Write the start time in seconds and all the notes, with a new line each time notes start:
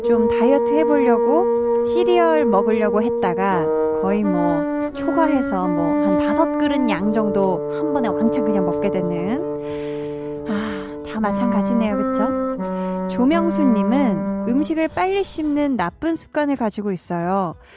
0.00 A#3
3.49 D#3
4.21 D4
4.92 C#4
5.60 D4
6.99 D3
11.21 G3
11.88 C4
12.57 F#3
13.30 G3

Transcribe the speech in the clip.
좀 다이어트 해보려고 시리얼 먹으려고 했다가 거의 뭐 초과해서 뭐 한 다섯 그릇 양 정도 한 번에 왕창 그냥 먹게 되는 아, 다 마찬가지네요. 그쵸? 조명수님은 음식을 빨리 씹는 나쁜 습관을 가지고 있어요.